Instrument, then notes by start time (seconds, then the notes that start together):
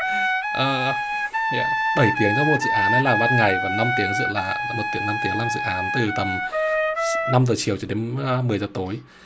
trumpet
0.00 F#5
0.42 G#5
1.32 A5
2.15 G#5
2.60 A5
3.05 G#5
3.46 F#5
4.36 G#5
6.06 F#5
6.51 D#5
6.95 E5